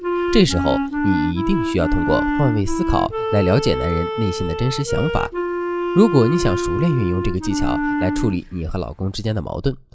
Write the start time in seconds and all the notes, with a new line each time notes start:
0.00 F4
0.45 C#4
0.89 D4
1.33 E4
1.76 D4
2.63 E4
3.09 A4
4.84 A#4
5.32 F4
7.39 D#4
7.48 D4